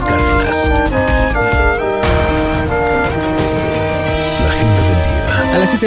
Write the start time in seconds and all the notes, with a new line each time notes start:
0.00 D4 F4 A#4 F5
0.44 D#4 G5
0.69 D4
0.89 C4 D#4 C5 G#5
1.32 A#3 D4 A#4 F5
1.56 G#3
1.78 G3 D#4 G5
2.02 F3
2.26 D#3
2.67 A#3 D4 F5
3.10 D#3 D#4 G5
4.47 D#4
4.91 C#4
5.35 C4 C5 A5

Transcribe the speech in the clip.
Cárdenas. La agenda del día. A las 7